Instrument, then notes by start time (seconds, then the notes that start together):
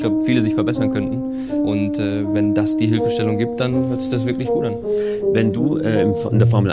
tuba
0.00 D#4
0.74 C4
1.49 D4
2.23 D#4
2.97 A#3
3.71 C4
4.44 A#3
4.82 G#3
5.21 G3
5.56 D#3
5.94 A#3
6.29 A#2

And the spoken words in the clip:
glaube, viele sich verbessern könnten. Und äh, wenn das die Hilfestellung gibt, dann hört sich das wirklich gut an. Wenn du äh, in der Formel